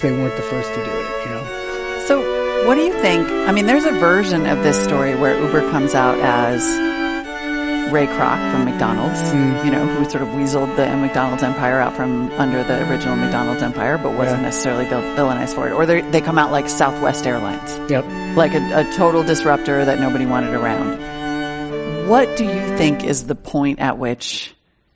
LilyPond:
<<
  \new Staff \with { instrumentName = "violin" } { \time 4/4 \tempo 4 = 83 e''2 fis''4 d''4 | e''4 fis''4 e''2 | d''4 g''4 fis''4 e''4 | fis''2 e''2~ |
e''4 fis''2 e''4~ | e''2 fis''2~ | fis''4 a''4. g''8 fis''4 | e''4 fis''4 d''2 | }
  \new Staff \with { instrumentName = "violin" } { \time 4/4 cis''2. b'4 | a'8 g'8 fis'4 b'4 a'8 g'8 | fis'4 e'4 a'2~ | a'1~ |
a'1~ | a'1~ | a'1~ | a'2. g'4 | }
  \new Staff \with { instrumentName = "viola" } { \time 4/4 a'2 fis'2 | e'4 d'2 cis'4 | d'4 e'4 d'4 cis'4 | d'2 cis'2~ |
cis'4 d'2 cis'4~ | cis'2 d'2~ | d'2 e'4. d'8~ | d'8 cis'8 d'4 a4 b4 | }
  \new Staff \with { instrumentName = "cello" } { \time 4/4 a2 ais4 b4 | cis'4 d'4 g4 a4 | b4 cis'4 d'4 a8 g8 | fis8 e8 d4 a2~ |
a4 d8 e8 fis8 d8 a4~ | a2 d2~ | d4 fis4 cis'4 d'4 | a4 d2 g4 | }
>>